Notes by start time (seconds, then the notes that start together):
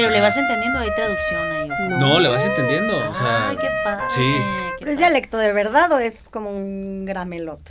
0.00 F5
0.84 D#5
1.69 F5
1.89 F#5
2.29 D#5
3.13 C#5
3.56 D#5
3.99 C5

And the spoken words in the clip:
Pero le vas entendiendo, hay traducción ahí. No. le vas entendiendo, o sea. Ay, qué padre. Sí. ¿Pero es dialecto de verdad o es como un gramelot?